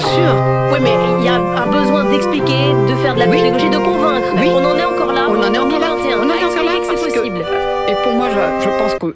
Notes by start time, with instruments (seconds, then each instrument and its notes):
0.00 double bass C3, saxophone G4, violin C5, flute D#5
0.80 double bass F3, saxophone G#4, flute D5
1.21 saxophone F4
1.59 double bass G3, saxophone D4, violin B4
1.99 saxophone G4
2.18 saxophone F4
2.37 double bass C3, saxophone E4, violin G4, flute C5
3.13 double bass F3, saxophone F4, violin A4
3.54 double bass G3, violin A#4
3.89 double bass A3, violin C5
4.34 double bass F3
4.70 double bass A#3, flute D5
5.07 violin A#4
7.42 double bass B3, saxophone G4, violin D5
8.21 double bass C4, violin C5, flute D#5